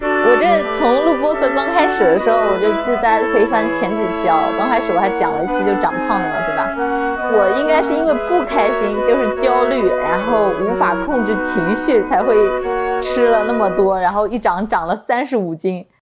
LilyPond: <<
  \new Staff \with { instrumentName = "flute" } { \time 4/4 \tempo 4 = 138 d''2. e''4 | fis''4 dis''4 e''4 cis''4~ | cis''4 e''2~ e''8 fis''8~ | fis''4. gis''8 fis''8 e''4 fis''8~ |
fis''8 dis''4. e''16 fis''16 e''4.~ | e''8 dis''4 e''4 dis''4 cis''8~ | cis''4. b'2~ b'8 | dis''4 fis''4 dis''2 | }
  \new Staff \with { instrumentName = "oboe" } { \time 4/4 a'4 b'2 a'4~ | a'4 b'2 a'4 | gis'4 cis''2.~ | cis''8 b'8 a'8 gis'2 fis'8~ |
fis'2~ fis'8 b'4 cis''8~ | cis''8 b'4 cis''4 b'4.~ | b'8 ais'4 fis'2~ fis'8 | b'4 cis''4 b'2 | }
  \new Staff \with { instrumentName = "clarinet" } { \time 4/4 fis'4 g'2. | fis'8 e'8 fis'4 e'8 b8 e'4~ | e'1~ | e'8 d'4 dis'4 cis'4.~ |
cis'8 b4 cis'4 gis'4 fis'8~ | fis'2.~ fis'8 gis'8~ | gis'8 fis'8 e'8 dis'2~ dis'8 | fis'1 | }
  \new Staff \with { instrumentName = "bassoon" } { \time 4/4 d'4 g8 a8 b4 cis'4 | d'8 cis'8 b8 a8 gis4 a4 | e4 a2~ a8 ais8~ | ais8 b4 c'4 cis'4 ais8~ |
ais8 b4 ais4 gis4 ais8~ | ais8 b4 ais4 b4 e8~ | e8 fis4 b,2~ b,8 | b4 ais4 b2 | }
>>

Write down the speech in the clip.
我这从录播课刚开始的时候，我就记得大家可以翻前几期哦。刚开始我还讲了一期就长胖的嘛，对吧？我应该是因为不开心，就是焦虑，然后无法控制情绪，才会吃了那么多，然后一长长了三十五斤。